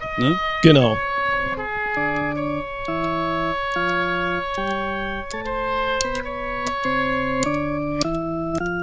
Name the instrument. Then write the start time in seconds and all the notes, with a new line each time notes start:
oboe
0.00 D#5
0.80 C#5
1.57 G#4
2.35 C#5
5.45 C5
6.24 C#5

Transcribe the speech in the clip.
Ne? Genau. Thank you.